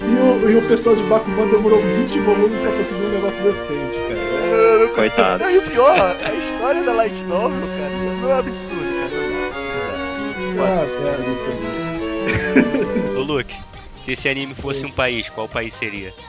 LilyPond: <<
  \new Staff \with { instrumentName = "violin" } { \time 4/4 \tempo 4 = 145 g'2 a'4 ais'4 | c''4 ais'4 c''4 d''4~ | d''4. dis''8 f''4 g''4 | f''4 g''2 gis''4~ |
gis''4 ais''2.~ | ais''4 gis''4 fis''4 f''4 | fis''4. e''8 dis''2 | e''4 cis''4 d''4 b'4 | }
  \new Staff \with { instrumentName = "violin" } { \time 4/4 d'4 g'4 fis'4 g'4 | a'4 g'4 f'2~ | f'4 ais'4 c''4 ais'4 | d''4 dis''2. |
cis''1~ | cis''4. b'8 a'8 b'8 cis''4~ | cis''4 b'8 ais'8 b'2~ | b'4 a'2~ a'8 g'8 | }
  \new Staff \with { instrumentName = "viola" } { \time 4/4 ais2 d'2 | dis'4 d'4 c'4 ais4~ | ais4 f'2. | ais'2. dis'4 |
f'4 fis'2.~ | fis'4 f'4 fis'4 gis'4 | cis'4 fis'2. | e'2 d'2 | }
  \new Staff \with { instrumentName = "cello" } { \time 4/4 g4 dis4 d4 g4 | fis4 g4 a4 ais4~ | ais2 a4 ais4~ | ais4 dis'4 cis'4 c'4 |
cis'4 fis2.~ | fis4 cis'4 d'4 cis'8 b8 | ais8 gis8 fis4 b4. a8 | gis8 e8 a8 g8 fis8 d8 g4 | }
>>